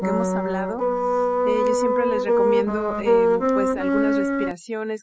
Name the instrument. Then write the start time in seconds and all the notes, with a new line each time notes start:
bassoon
0.00 F#3
0.77 B3
2.26 A#3
2.66 G#3
3.04 A#3
3.39 C4
3.77 C#4